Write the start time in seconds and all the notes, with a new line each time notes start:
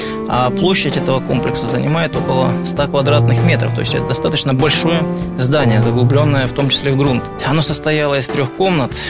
0.00 A3
0.46 G3
0.88 F3
1.32 D#3
2.16 F3
3.02 A#2
3.88 D#3
4.72 F3
5.61 A#2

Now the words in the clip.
А площадь этого комплекса занимает около 100 квадратных метров, то есть это достаточно большое здание, заглубленное в том числе в грунт. Оно состояло из трех комнат,